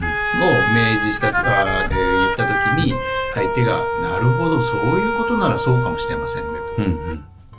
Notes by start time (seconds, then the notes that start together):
0.01 G#4
1.20 G4
1.32 F4
1.42 G4
1.64 G#4
1.91 A#4
2.37 G4
2.89 C5
3.36 A#4